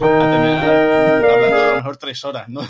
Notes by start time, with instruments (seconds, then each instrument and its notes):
0.00 tuba D#3, trombone D#4, horn A#4, trumpet G5
0.61 tuba D#4, trombone A#4, horn D#5
1.20 tuba A#3, horn D5, trumpet F5
1.39 horn D#5
1.51 trombone G#4, horn D5